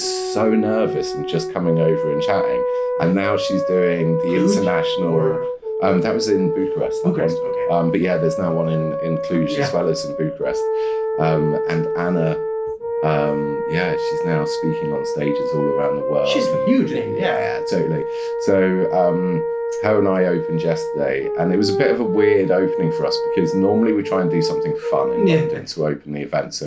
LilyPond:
\new Staff \with { instrumentName = "horn" } { \time 4/4 \tempo 4 = 75 fis'2 b'2 | cis''4 b'2 a'4~ | a'4 b'4 cis''2~ | cis''4 a'2. |
ais'2. b'4 | c''4 ais'2.~ | ais'2~ ais'8 gis'8 g'8 a'8 | ais'2 a'4 ais'4 | }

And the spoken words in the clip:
so nervous and just coming over and chatting. And now she's doing the Cluj international. Or Um, that was in Bucharest. Bucharest, one. okay. Um, but yeah, there's now one in in Cluj Yeah. as well as in Bucharest. Um, and Anna, um, yeah, she's now speaking on stages all around the world. She's a huge name, yeah. yeah, totally. So um, her and I opened yesterday, and it was a bit of a weird opening for us because normally we try and do something fun in Yeah. London to open the event. So